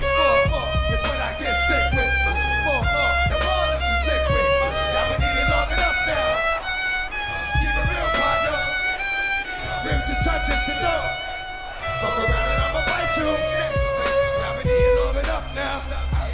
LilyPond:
\new Staff \with { instrumentName = "violin" } { \time 4/4 \tempo 4 = 127 cis''4 dis''2 f''4 | g''4 gis''4 f''4 dis''4 | f''8 dis''8 cis''4 dis''4 f''4 | fis''4 dis''8 e''8 fis''4 gis''4~ |
gis''4 e''4 fis''4 g''4 | fis''1~ | fis''4 e''2 fis''8 e''8 | dis''4 cis''2 b'4 | }